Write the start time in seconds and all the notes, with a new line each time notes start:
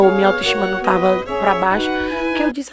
0.00 C#4 G#4 C#5 F5
0.21 B3
0.40 A#3 F#4 F#5
0.80 B3 B4 D#5
1.25 C#4 G#4 C#5 E5
1.69 D#4 F#4 B4 F#5
2.10 E4 G#5
2.31 D#4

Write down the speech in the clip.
ou minha autoestima não estava para baixo, que eu disse: